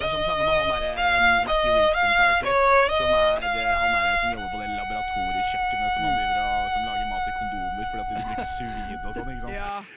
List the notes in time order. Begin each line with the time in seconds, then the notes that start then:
0.00 D#5
0.96 F5
1.47 D#5
1.94 F5
2.44 C#5
2.88 D#5
3.41 F5
4.36 F#5